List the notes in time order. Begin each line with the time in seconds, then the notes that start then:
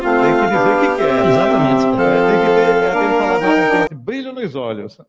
0.00 A3 C4 F4 F5
0.50 B3 D4 G4
0.97 C4 E5
1.47 C3
1.96 F3 A4 F5
2.90 A#3 D4 A#4
3.39 D#4 G5
3.65 D4